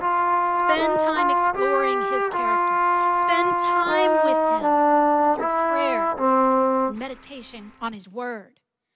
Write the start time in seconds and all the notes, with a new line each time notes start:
0.00 F4
0.78 D#4
1.16 F4
1.55 G4
2.32 F4
3.87 D#4
4.61 D4
5.39 E4
6.17 C4